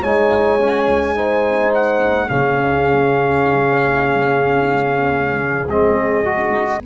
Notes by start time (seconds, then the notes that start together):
0.00 G#3 D#4 C#5 G#5
0.59 C#4
1.15 D#4 C5
1.74 F#5
2.29 C#3 C#4 G#4 F5
5.67 G#3 C4 D#5
6.24 F#4